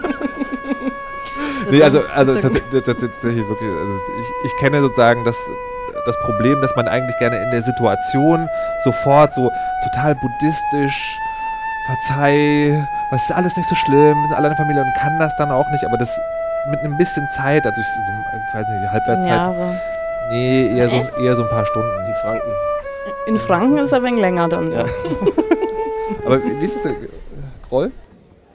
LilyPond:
\new Staff \with { instrumentName = "flute" } { \time 4/4 \tempo 4 = 71 cis''1 | b'2. d''4 | e''4 fis''4 e''4 fis''4 | gis''4 a''2 gis''4 |
a''4 g''4 fis''4 e''4 | g''2 fis''4 e''4~ | e''4 d''4 e''8 d''8 cis''4 | b'2 a'4 gis'4 | }